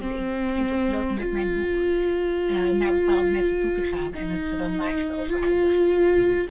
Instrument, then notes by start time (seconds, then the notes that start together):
viola
0.00 C4
1.19 F4
4.14 D#4
5.29 F4